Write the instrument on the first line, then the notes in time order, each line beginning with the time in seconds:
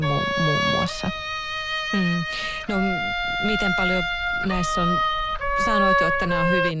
oboe
0.01 C#5
0.88 D#5
2.67 F5
4.49 D#5
5.39 C#5
6.28 C5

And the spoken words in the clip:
muu, muun muassa. Mm. No miten paljon näissä on sanoit jo, että nämä on hyvin